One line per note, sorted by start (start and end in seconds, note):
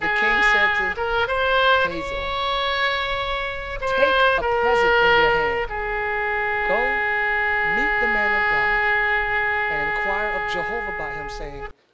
0.01 0.95 G#4
0.96 1.27 A#4
1.27 1.89 C5
1.89 3.79 C#5
3.80 4.41 C5
4.41 5.67 A#4
5.69 11.69 G#4